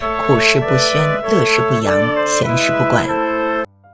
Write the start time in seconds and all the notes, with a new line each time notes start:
0.00 A3 A4 C#5 E5
0.60 B4 D5
0.92 G#3
1.22 A3 A4 C#5
1.82 D3 D5
2.16 C5
2.43 G#3 E4 B4 E5
3.05 A3 A4 C5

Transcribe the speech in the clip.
苦事不宣，乐事不扬，闲事不管。